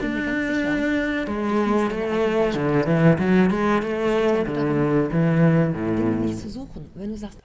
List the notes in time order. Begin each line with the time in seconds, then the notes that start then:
0.00 D4
1.27 G#3
1.90 A3
2.54 D3
2.85 E3
3.18 F#3
3.50 G#3
3.82 A3
4.46 D3
5.11 E3
5.74 A2